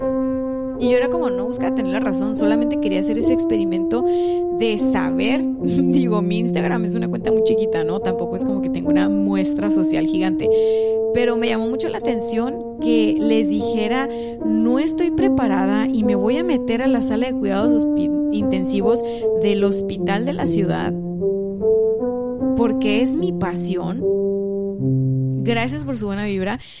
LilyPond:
\new Staff \with { instrumentName = "tuba" } { \time 4/4 \tempo 4 = 75 c'4 b4 c'4 d'4 | e'4 f'4 c'4 f4~ | f4 a4 ais8 c'8 d'4 | dis'4 a2 ais4 |
dis'8 d'8 ais4 dis'4 c'4 | b4 c'4 d'4 c'8 ais8 | a8 g8 f8 e8 f8 g8 a8 b8 | c'4 f4 g4 c4 | }